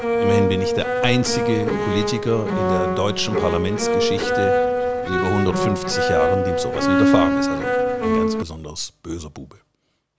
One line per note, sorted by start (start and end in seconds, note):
0.00 0.82 A#3
0.82 1.24 B3
1.25 1.67 A#3
1.69 2.50 G#3
2.50 3.35 F#3
3.37 3.78 G#3
3.78 4.20 A#3
4.21 5.05 B3
5.05 5.47 F#4
5.51 5.90 F#3
5.90 6.75 B3
6.76 7.61 C#4
7.62 8.01 B3
8.01 8.42 A3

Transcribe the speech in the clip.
Immerhin bin ich der einzige Politiker in der deutschen Parlamentsgeschichte in über 150 Jahren, dem sowas widerfahren ist. Also ein ganz besonders böser Bube.